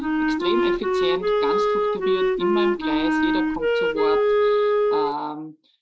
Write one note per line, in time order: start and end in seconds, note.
0.00 0.38 D#4
0.38 0.78 F4
0.79 1.18 F#4
1.19 1.98 G#4
1.98 2.37 F#4
2.37 2.76 F4
2.77 3.56 D#4
3.58 3.95 A#4
3.95 5.12 G#4